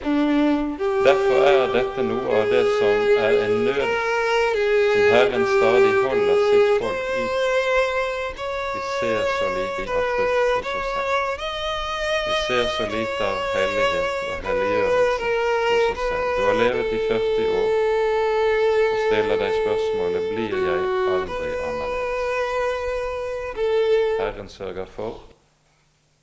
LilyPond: \new Staff \with { instrumentName = "violin" } { \time 4/4 \tempo 4 = 79 d'4 g'2 gis'4~ | gis'4 ais'4 gis'4 g'4 | gis'4 c''2 cis''4~ | cis''4 b'4 cis''4 dis''4~ |
dis''4 cis''2 b'4 | ais'4 b'4 a'2~ | a'2. fis'4 | b'2. a'4 | }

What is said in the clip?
Derfor er dette noe av det som er en nød som Herren stadig holder sitt folk i. Vi ser så lite av frukt hos oss selv. Vi ser så lite av hellighet og helliggjørelse hos oss selv. Du har levet i 40 år og stiller deg spørsmålet blir jeg aldri annerledes. Herren sørger for